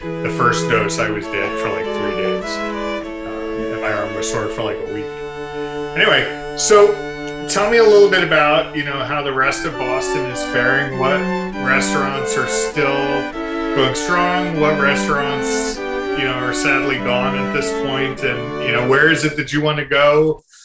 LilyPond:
<<
  \new Staff \with { instrumentName = "violin" } { \time 4/4 \tempo 4 = 99 b'2 cis''4 d''4 | e''8 d''8 cis''2. | fis''1~ | fis''2.~ fis''8 g''8 |
a''4 g''4 a''4 g''4 | fis''4 g''4 e''4 fis''4 | g''4 fis''4 g''4 fis''4 | e''2 d''2 | }
  \new Staff \with { instrumentName = "violin" } { \time 4/4 gis'2 a'2 | b'4 a'2.~ | a'1~ | a'1 |
d''2 c''4 b'4 | c''4 b'4 a'2 | b'4 a'4 g'4 fis'4 | b'4 a'8 g'8 fis'2 | }
  \new Staff \with { instrumentName = "viola" } { \time 4/4 e'2. fis'4 | e'1 | d'1~ | d'2.~ d'8 e'8 |
fis'4 d'4 fis'4 d'4 | a'4 d'4 e'4 d'4~ | d'4 c'4 d'2~ | d'4 cis'4 a2 | }
  \new Staff \with { instrumentName = "cello" } { \time 4/4 e2 a4 gis8 fis8 | gis4 a2. | d1~ | d1 |
d'8 cis'8 b4 fis4 g4 | a4 b4 cis'4 d'4 | g4 a4 b8 cis'8 d'4 | g4 a4 d2 | }
>>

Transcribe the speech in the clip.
the first dose, I was dead for like three days, uh, and my arm was sore for like a week. Anyway, so tell me a little bit about you know how the rest of Boston is faring. What restaurants are still going strong? What restaurants you know are sadly gone at this point? And you know where is it that you want to go